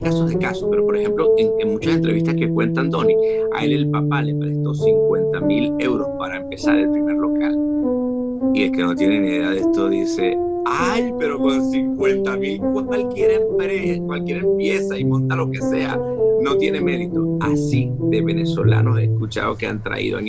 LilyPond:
\new Staff \with { instrumentName = "tuba" } { \time 4/4 \tempo 4 = 100 e8 fis8 gis4 a4 e4~ | e4 a4 d2 | a4 d'4 cis'4 d'4~ | d'4 b4 c'4 d'4 |
e'4 f'4 b4 c'4 | g4 c'8 b8 a8 g8 f4 | g4 c4 c'8 b8 a8 g8 | f8 e8 d8 b,8 e4 a,4 | }